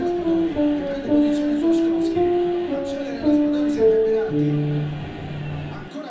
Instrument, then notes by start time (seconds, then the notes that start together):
tuba
0.00 F4
0.23 E4
0.55 D4
0.79 C#4
1.07 D4
1.61 E4
2.15 F4
2.68 C#4
3.22 D4
3.77 A3
4.29 D3